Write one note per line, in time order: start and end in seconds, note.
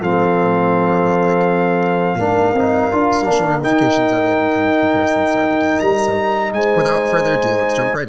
0.00 2.17 F3
0.00 2.18 C4
0.00 2.17 A4
0.00 3.63 F5
2.18 2.53 A#3
2.18 2.55 D4
2.18 6.54 A#4
2.53 2.89 C4
2.53 2.92 D#4
2.92 3.27 D4
2.92 3.24 F4
3.24 3.62 A#3
3.24 3.60 D4
3.62 5.79 D#4
3.62 7.96 D#4
3.62 5.79 G5
5.79 6.52 G3
5.79 6.51 A#5
6.52 7.96 G#3
6.52 7.96 C5
6.52 7.96 G#5